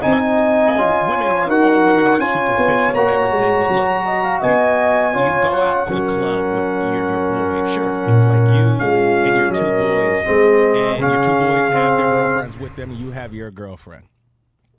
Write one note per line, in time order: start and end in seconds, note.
0.00 0.75 C4
0.00 0.74 D#4
0.00 1.10 D#5
0.00 1.47 G#5
0.75 1.47 C#4
0.75 1.50 F4
1.12 1.48 C#5
1.47 2.18 D#4
1.47 2.20 F#4
1.47 2.21 A#4
1.47 2.19 F#5
2.18 2.54 C#4
2.18 2.93 F4
2.18 4.04 C#5
2.18 2.93 G#5
2.57 2.94 B3
2.94 3.30 A#3
2.94 5.13 F#4
2.94 4.40 A#5
3.30 3.67 G#3
3.68 4.41 F#3
4.04 4.23 D#5
4.23 4.41 F5
4.41 5.15 B3
4.41 5.13 D#5
4.41 5.51 G#5
5.13 5.88 C#4
5.13 5.86 F4
5.13 5.87 C#5
5.51 8.79 F#5
5.88 8.06 F#3
5.88 10.24 C#4
5.88 8.81 A#4
8.06 8.79 A#2
8.79 9.48 G#3
8.79 9.55 F4
8.79 9.52 F5
9.48 10.21 F#3
9.48 10.99 D#5
9.55 10.24 A#4
10.24 10.97 G#3
10.24 10.97 C4
10.24 12.44 G#4
10.97 12.44 C#3
10.97 11.71 C#4
10.97 12.47 F5
11.71 12.44 C4